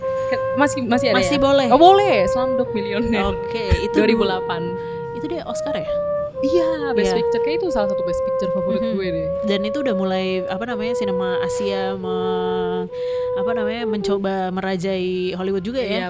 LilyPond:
\new Staff \with { instrumentName = "horn" } { \time 4/4 \tempo 4 = 135 c''2 cis''2 | c''2 ais'2~ | ais'1~ | ais'16 dis''4 d''4 c''4 ais'8.~ |
ais'4~ ais'16 c''2~ c''8.~ | c''16 cis''2.~ cis''8. | b'2. a'4~ | a'4 b'2 a'8 g'8 | }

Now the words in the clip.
Masih masih ada Masih ya? boleh? Oh, boleh. Slumdog Millionaire. Oke, itu 2008. Itu dia Oscar ya? Iya, Best Iya. Picture. Kayak itu salah satu Best Picture favorit gue deh. Dan itu udah mulai apa namanya sinema Asia me- apa namanya mencoba merajai Hollywood juga Iya, ya.